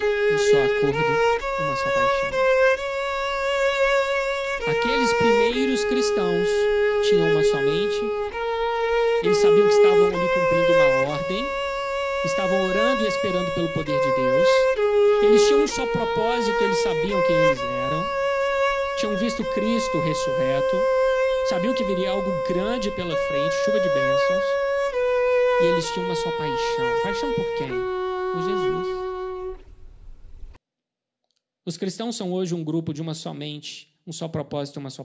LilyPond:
\new Staff \with { instrumentName = "violin" } { \time 4/4 \tempo 4 = 65 gis'4 ais'8 cis''4 c''8 cis''4~ | cis''4 ais'4 gis'2~ | gis'4 ais'4 gis'4 c''4 | cis''2. c''4 |
gis'4 ais'4. c''8 cis''4~ | cis''4 c''2.~ | c''4 cis''2 b'4 | ais'2 fis'2 | }